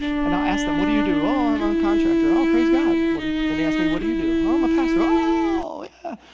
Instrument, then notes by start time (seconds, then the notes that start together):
viola
0.00 D4
1.60 E4
3.19 D#4
4.01 E4